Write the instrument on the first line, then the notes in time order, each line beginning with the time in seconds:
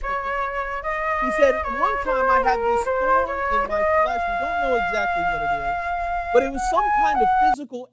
flute
0.02 C#5
0.82 D#5
1.63 C#5
2.05 C5
2.43 A#4
2.85 C5
3.26 C#5
3.68 D#5
4.06 F5
6.53 F#5
6.75 G#5
7.14 F#5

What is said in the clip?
scripture? He said, One time I had this thorn in my flesh. We don't know exactly what it is, but it was some kind of physical